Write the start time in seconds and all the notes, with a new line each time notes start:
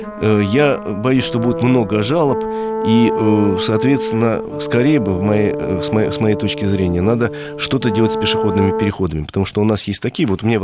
0.00 G#3
1.15 E3
2.25 A3
4.47 D3
7.79 A3